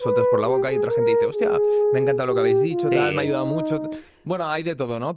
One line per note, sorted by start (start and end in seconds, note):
0.00 0.44 B4
0.44 0.66 G4
0.67 0.87 G#4
0.87 1.31 A#4
1.31 2.21 G#4
2.26 2.68 G4
2.68 3.13 F4
3.13 4.02 D#4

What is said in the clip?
Sueltas por la boca y otra gente dice, hostia, me ha encantado lo que habéis dicho, Sí. tal, me ha ayudado mucho. Bueno, hay de todo, ¿no?